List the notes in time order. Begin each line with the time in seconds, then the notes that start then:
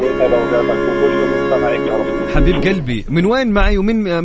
0.00 C#3 G#3 F4 C#5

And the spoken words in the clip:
ويسعد أوقاتك وكل مستمعيك يا رب. حبيب قلبي من وين معي ومن